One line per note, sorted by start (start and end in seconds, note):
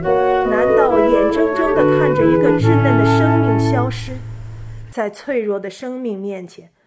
0.00 0.44 A#3
0.00 0.86 F#4
0.00 0.44 C#5
0.00 0.44 F#5
0.44 0.66 B3
0.44 1.28 B4
0.44 0.88 D#5
0.67 0.89 A3
0.86 1.51 E4
0.86 1.10 E5
0.92 1.33 G#3
1.11 1.32 D5
1.28 1.75 A3
1.28 2.15 A4
1.28 1.75 C#5
1.53 1.63 F#4
1.64 1.73 G4
1.73 2.18 D3
1.73 2.16 F#4
1.73 2.62 B4
2.16 2.59 E3
2.16 2.38 E4
2.16 2.61 G#4
2.39 2.60 D4
2.59 3.88 A2
2.59 3.89 C#4
2.59 3.93 E4
2.59 3.92 A4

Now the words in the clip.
难道眼睁睁地看着一个稚嫩的生命消失？在脆弱的生命面前，